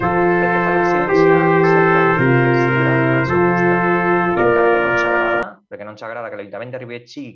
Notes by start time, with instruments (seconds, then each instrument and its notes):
0.00 tuba F3, horn F4, trumpet A4 C5
1.08 tuba E3, horn G4, trumpet G4
1.63 trumpet A4
2.17 tuba C3, horn F4, trumpet A#4
2.75 horn E4
3.25 tuba F3, horn F4, trumpet A4
4.36 tuba A#3, trumpet A#4 D5